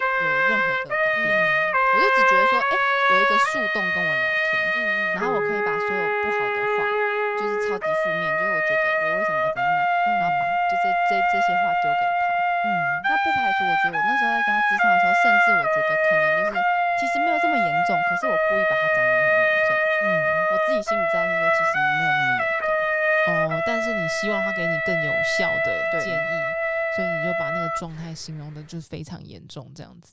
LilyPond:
\new Staff \with { instrumentName = "trumpet" } { \time 4/4 \tempo 4 = 69 c''4 dis''4 c''4 cis''4 | dis''2 gis'2~ | gis'4 dis''2 f''4~ | f''2. g''4 |
gis''4 f''4 dis''4 f''4~ | f''4 dis''2. | e''4 fis''8. e''16 dis''4 e''4~ | e''1 | }